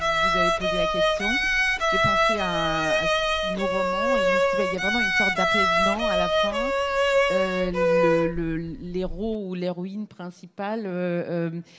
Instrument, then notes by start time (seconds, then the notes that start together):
violin
0.00 E5
0.60 D#5
1.19 F#5
1.80 E5
2.36 D#5
3.58 C#5
4.77 F#5
5.35 E5
5.98 D#5
6.52 C#5
7.73 B4